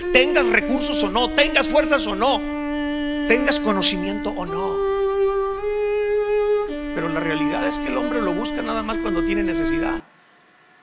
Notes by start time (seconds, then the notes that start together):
0.00 F4
0.59 D4
1.13 D#4
2.24 D4
4.46 G4
5.58 G#4
6.68 D4
8.90 E4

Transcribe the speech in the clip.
Tengas recursos o no, tengas fuerzas o no, tengas conocimiento o no. Pero la realidad es que el hombre lo busca nada más cuando tiene necesidad.